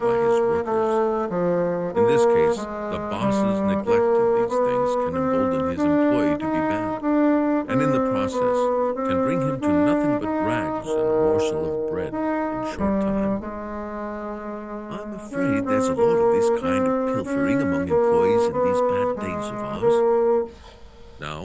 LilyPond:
\new Staff \with { instrumentName = "bassoon" } { \time 4/4 \tempo 4 = 94 ais4 a4 f4 ais4 | gis4 g4 ais4 b4 | c'4 d'4 dis'4 d'4 | c'4 b4 c'4 d'4 |
dis'4 dis2 dis'4 | g4 gis2. | cis'8 c'8 ais4 c'4 cis'4 | ais4 b4 gis4 ais4 | }